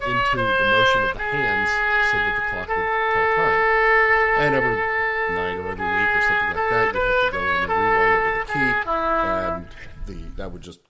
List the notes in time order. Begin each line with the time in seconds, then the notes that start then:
0.00 C#5
0.36 C5
1.18 G#4
2.67 A4
5.78 G#4
6.55 A4
6.93 B4
7.31 C#5
7.67 A4
8.48 G#4
8.85 E4